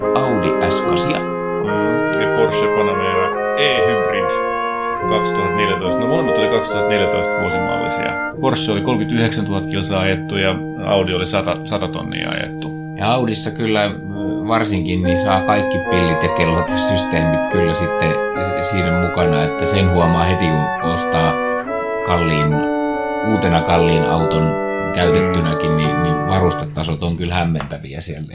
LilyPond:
<<
  \new Staff \with { instrumentName = "trumpet" } { \time 4/4 \tempo 4 = 72 gis'2 ais'4 c''8 cis''8 | dis''4 cis''4 c''4 dis''4 | f''2 g''2~ | g''1~ |
g''2 gis''4. ais''8 | gis''2 f''4 fis''4 | a''4 d''4 e''4 fis''4~ | fis''4 e''4. d''4. | }
  \new Staff \with { instrumentName = "horn" } { \time 4/4 dis'4 f'8 gis'4 g'8 gis'8 ais'8 | c''4. ais'8 gis'4 g'4 | c''4 ais'2.~ | ais'1~ |
ais'2 c''4 cis''4 | dis''4 c''4 cis''2~ | cis''4 b'4 a'2 | b'2 a'2 | }
  \new Staff \with { instrumentName = "trombone" } { \time 4/4 c'2 dis'4. f'8 | fis'4 f'2 dis'4~ | dis'4 d'4 dis'2~ | dis'1~ |
dis'2. f'4 | dis'4 gis'2 cis'4 | fis'2 e'4 d'4~ | d'2 cis'4 fis'4 | }
  \new Staff \with { instrumentName = "tuba" } { \time 4/4 gis8 g8 f4 dis4 gis4~ | gis8 a8 ais4 f4 c'8 ais8 | gis4 ais4 dis2~ | dis1~ |
dis4 dis'4 c'4 ais4 | c'4 gis4 cis'4 a8 gis8 | fis4 b4 cis'4 d'8 cis'8 | b8 a8 g4 a4 d4 | }
>>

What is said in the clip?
Audi S8. Mm. Ja Porsche Panamera E-Hybrid 2014. No molemmat oli 2014 vuosimallisia. Porsche oli 39 000 kilsaa ajettu ja Audi oli 100, 100 tonnia ajettu. Ja Audissa kyllä varsinkin niin saa kaikki pillit ja kellot ja systeemit kyllä sitten siinä mukana, että sen huomaa heti kun ostaa kalliin, uutena kalliin auton käytettynäkin, mm. niin, niin varustetasot on kyllä hämmentäviä siellä.